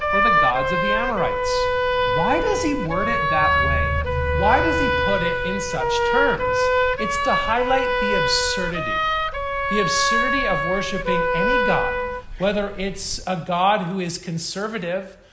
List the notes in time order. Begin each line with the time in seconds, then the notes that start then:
0.00 D5
0.53 C5
1.16 B4
2.89 C#5
4.04 B4
5.79 A#4
6.38 B4
6.97 C#5
7.56 B4
8.73 D#5
9.32 C#5
11.05 B4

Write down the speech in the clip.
or the gods of the Amorites. Why does he word it that way? Why does he put it in such terms? It's to highlight the absurdity. The absurdity of worshiping any God, whether it's a God who is conservative,